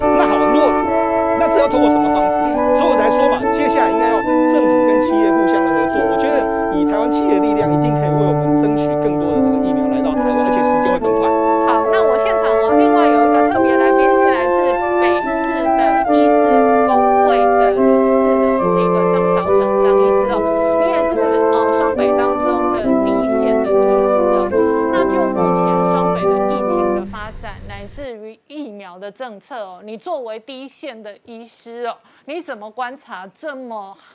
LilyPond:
<<
  \new Staff \with { instrumentName = "flute" } { \time 4/4 \tempo 4 = 71 d''4 e''4 fis''4 gis''4 | a''2 g''2 | fis''1 | gis''4 a''4 e''4 f''4 |
g''4 a''4. g''8 f''4 | g''8 f''8 e''4 d''2 | e''4 c''4 d''4 e''4 | d''4 c''4 d''2 | }
  \new Staff \with { instrumentName = "saxophone" } { \time 4/4 a'2. b'4 | a'4 b'2 a'4~ | a'1 | b'4 cis''2 d''4 |
c''4. d''8 e''4 d''4~ | d''4 c''2 b'4~ | b'4 a'4 g'8 f'8 e'8 fis'8 | g'8 f'8 e'4 a'4 g'8 f'8 | }
  \new Staff \with { instrumentName = "horn" } { \time 4/4 fis'4 e'4 d'2 | e'4 b4 e'2 | d'1~ | d'4 e'4 a'2 |
g'4 f'4 e'4 a'4 | g'2 a'4 g'4 | e'2 d'4 g8 a8 | b4 c'2 b4 | }
  \new Staff \with { instrumentName = "tuba" } { \time 4/4 d'4 cis'4 d'4 b4 | cis'4 dis'4 e'4 cis'4 | d'4 d4 d'4 c'4 | b4 a2 d'4 |
e'4 f'4 cis'4 d'8 c'8 | b4 c'4 f4 g4 | gis4 a4 b4 c'4 | g4 a8 g8 f4 g4 | }
>>